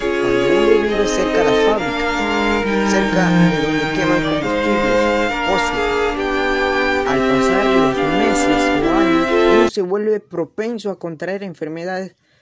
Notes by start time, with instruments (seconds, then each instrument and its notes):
0.00 cello C#4, viola F4, violin G#4 C#5
0.88 cello C4, viola D#4, violin D#5
1.31 violin A4
1.76 cello A#3, viola D4, violin A#4 F5
2.18 cello G#3
2.64 cello G3, viola D#4, violin G5
3.11 cello F3
3.53 cello D#3
3.99 violin C5
4.22 violin D5
4.40 cello G#3, violin C5 F5
5.29 cello A#3, viola D4, violin A#4
5.74 violin G#4
6.15 cello B3, violin G4 G5
7.05 viola C4, cello C4, violin E5
7.92 cello B3, viola D4, violin F5
8.81 cello C4, viola E4, violin E5
9.29 viola F4, violin A4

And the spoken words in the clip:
cuando uno vive cerca de las fábricas, cerca de donde queman combustibles fósiles, al pasar los meses o años, uno se vuelve propenso a contraer enfermedades